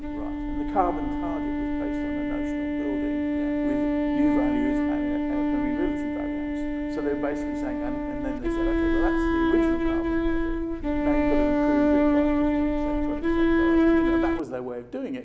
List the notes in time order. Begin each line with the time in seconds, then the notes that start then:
0.00 D4
8.43 E4
10.82 D4
13.22 E4